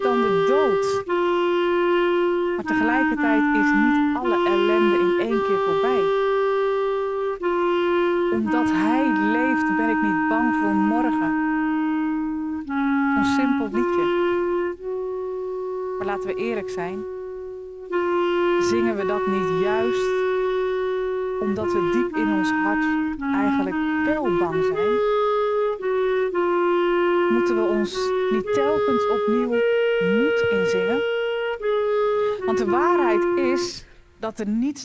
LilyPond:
\new Staff \with { instrumentName = "clarinet" } { \time 4/4 \tempo 4 = 57 g'4 f'4. dis'8 d'4 | f'4 g'2 f'4 | dis'1 | cis'4 f'4 fis'2~ |
fis'4 f'4 fis'2~ | fis'8 f'8 dis'4 cis'8 dis'8 f'16 fis'16 gis'8~ | gis'8 fis'8 f'4. fis'8 gis'4 | ais'2 gis'8. fis'16 f'4 | }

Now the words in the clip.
dan de dood. Maar tegelijkertijd is niet alle ellende in één keer voorbij. Omdat Hij leeft, ben ik niet bang voor morgen. Zo'n simpel liedje. Maar laten we eerlijk zijn. Zingen we dat niet juist omdat we diep in ons hart eigenlijk wel bang zijn? Moeten we ons niet telkens opnieuw moed inzingen? Want de waarheid is dat er niets